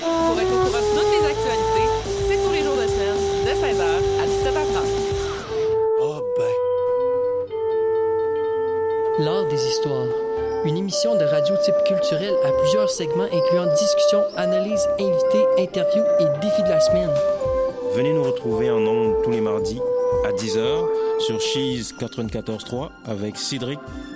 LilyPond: \new Staff \with { instrumentName = "horn" } { \time 4/4 \tempo 4 = 88 e'8 fis'8 gis'4 a'4 g'4~ | g'1 | a'4 b'2 a'4~ | a'1 |
d''2 c''4 ais'8 c''8 | d''4 dis''8 d''8 c''4 d''4 | dis''4 d''8 c''8 b'4 a'4~ | a'4 b'4 a'2 | }